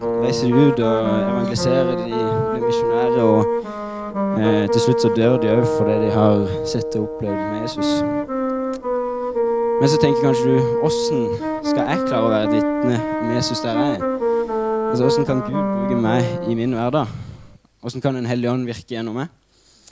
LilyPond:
\new Staff \with { instrumentName = "bassoon" } { \time 4/4 \tempo 4 = 116 ais,4 ais8 a8 g4 f4 | a4 ais2 gis4 | g8 dis8 ais4 dis2~ | dis2 dis'4 d'4 |
c'4 b4 ais2~ | ais2 dis'8 d'8 c'4 | d'4 dis'4. d'8 c'8 ais8 | a4 ais8 gis8 g4 f4 | }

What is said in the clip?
reiser de ut og evangeliserer, de blir misjonærer. og eh, til slutt så dør de òg for det de har sett og opplevd med Jesus. Men så tenker kanskje du åssen skal jeg klare å være et vitne om Jesus der jeg er? Altså, Åssen kan Gud bruke meg i min hverdag? Åssen kan Den hellige ånd virke gjennom meg?